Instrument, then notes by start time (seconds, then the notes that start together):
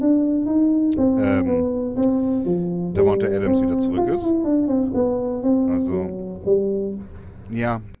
tuba
0.00 D4
0.46 D#4
0.97 C4
1.46 B3
1.96 C4
2.45 F3
2.95 G3
3.44 C4
3.96 F4
4.21 E4
4.44 D4
4.67 C4
4.94 B3
5.43 C4
5.90 F#3
6.45 G3